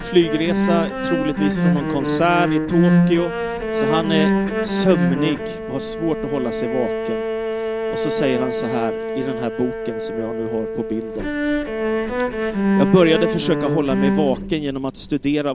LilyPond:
\new Staff \with { instrumentName = "cello" } { \time 4/4 \tempo 4 = 134 ais8 a8 g4 c'4 g8 f8 | dis8 d8 dis4 f4 ais4 | a4 g4 a8 g8 f8 d8 | a1~ |
a1~ | a1~ | a4 d'4 a4 b8 a8 | g4 a4 d4 g4 | }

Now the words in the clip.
flygresa, troligtvis från någon konsert i Tokyo. Så han är sömnig och har svårt att hålla sig vaken. Och så säger han så här i den här boken som jag nu har på bilden. Jag började försöka hålla mig vaken genom att studera